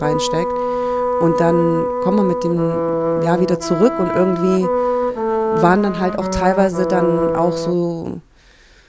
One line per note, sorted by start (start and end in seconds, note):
0.00 2.54 B3
2.54 3.58 E3
3.59 4.60 E4
4.60 5.12 B3
5.15 5.66 A3
5.66 6.18 G#3
6.18 6.70 F#3
6.71 7.74 E3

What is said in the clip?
reinsteckt. Und dann kommen wir mit dem ja wieder zurück und irgendwie waren dann halt auch teilweise dann auch so,